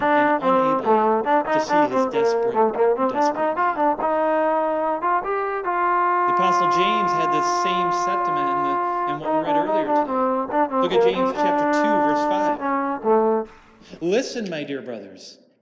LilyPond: \new Staff \with { instrumentName = "trombone" } { \time 4/4 \tempo 4 = 143 d'4 c'4 a4 d'8 dis'8 | d'8 c'8 ais4 a8 ais8 c'8 d'8 | dis'8 f'8 d'8 dis'2~ dis'8 | f'8 g'4 f'2~ f'8~ |
f'1~ | f'2 dis'8 d'8 dis'8 d'8 | c'4 d'8 c'8 ais8 c'8 d'4~ | d'2 cis'4 a4 | }